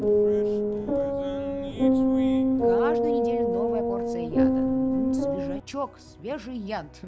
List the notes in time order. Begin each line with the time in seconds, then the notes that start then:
0.00 G#3
0.87 C#4
1.79 C4
2.59 A#3
4.34 C4
5.18 C#4